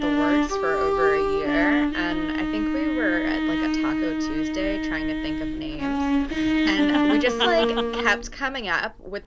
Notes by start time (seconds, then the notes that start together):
0.00 D4
0.49 G4
1.45 D4
1.91 D#4
5.78 C#4
6.30 D#4
6.76 D4
7.25 A#3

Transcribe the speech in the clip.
the works for over a year and i think we were at like a taco tuesday trying to think of names and we just like kept coming up with